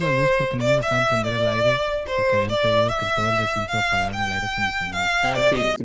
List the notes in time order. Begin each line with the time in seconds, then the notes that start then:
0.00 C5
0.60 D5
0.82 E5
1.23 D5
2.07 C5
2.49 D5
2.88 E5
3.68 F5
4.12 G5
4.92 F5
5.34 D5
5.56 D#5